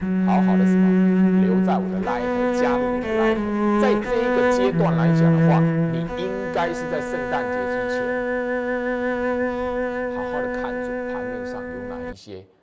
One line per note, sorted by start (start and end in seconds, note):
0.00 2.03 F#3
2.05 3.02 B3
3.02 3.36 A3
3.36 4.03 G#3
4.04 4.72 B3
4.72 6.07 E3
6.08 12.13 B3